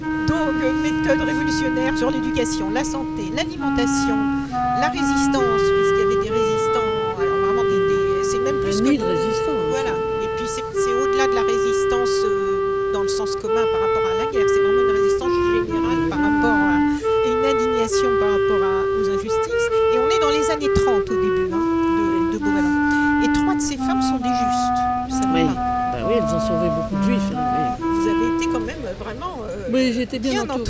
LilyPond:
\new Staff \with { instrumentName = "clarinet" } { \time 4/4 \tempo 4 = 67 dis'1 | cis'4 b8 cis'8 g'4 a'4 | g'2 a'2 | g'2. a'4 |
g'4 f'8 e'8 d'4 a'4 | g'4. a'16 ais'16 a'4 g'8 fis'8 | e'4 d'4. c'8 b4 | c'8 b8 a4 g8 b8 e'4 | }